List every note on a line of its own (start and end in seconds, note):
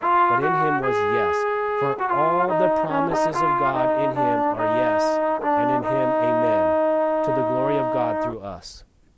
0.02 0.42 F4
0.42 0.83 F#4
0.83 1.97 G#4
1.99 2.09 F#4
2.09 2.48 F4
2.48 2.89 D#4
2.89 3.10 C#4
3.12 3.33 D#4
3.34 3.74 F4
3.74 4.15 D#4
4.15 4.56 D4
4.57 5.41 D#4
5.41 5.83 D4
5.83 8.33 D#4